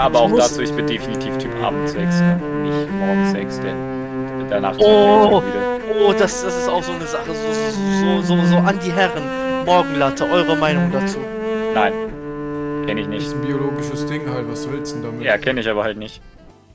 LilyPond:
\new Staff \with { instrumentName = "cello" } { \time 4/4 \tempo 4 = 124 dis4 d4 c4 ais,8 d8 | f4 d4 g4 c4~ | c2 c'4 b4 | a4 b4 c'8 ais8 a4 |
g4 f4 ais4 c'4 | cis'4 d'4 f8 g8 a4~ | a4 d2.~ | d1 | }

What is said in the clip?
aber Ich auch dazu, ich bin definitiv Typ Abendsex und nicht Morgensex, denn danach ist Oh. müde. Oh, das, das ist auch so eine Sache. So, so, so, so, so an die Herren. Morgenlatte, eure Meinung dazu? Nein. Kenne ich Ist nicht. ein biologisches Ding halt, was willst du denn damit? Ja, kenne ich aber halt nicht.